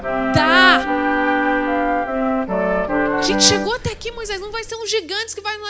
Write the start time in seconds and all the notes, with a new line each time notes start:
0.00 C3 C4 G4 E5
0.43 C4
0.61 F5
0.83 B3 D4 G5
1.66 F5
2.05 C4 E5
2.47 F#3 A3 A4 D5
2.87 D3 D4 G4 C5
3.11 F#4
3.27 G3 G4 B4